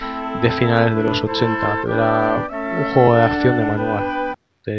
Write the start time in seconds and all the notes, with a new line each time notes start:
0.00 A3 C4 E4 A4
0.93 D4 B4
1.25 E4 A4 C5
1.85 B3 D4 G4 D5
2.48 A3 C#4 A4 E5
3.10 D4 F#5
3.74 B3 B4 G5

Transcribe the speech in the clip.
de finales de los 80, pero era un juego de acción de manual.